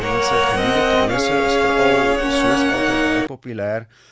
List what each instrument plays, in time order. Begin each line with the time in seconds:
0.00 cello A#3, viola A#4, violin C#5 F#5
0.55 cello C4, violin D#5
1.08 cello C#4, viola G#4, violin C#5 F5
2.17 cello A#3, viola C#4, violin F#5
2.74 viola D#4